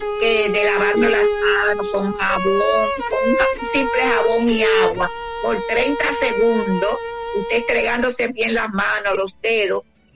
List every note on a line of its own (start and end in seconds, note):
0.00 2.23 G#4
2.26 2.99 C#5
2.99 3.10 A#4
3.10 3.55 C5
3.58 4.47 A#4
4.49 4.94 A4
4.95 8.05 A#4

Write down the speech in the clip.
Que de lavarnos las manos con jabón, con un simple jabón y agua, por 30 segundos, usted estregándose bien las manos, los dedos,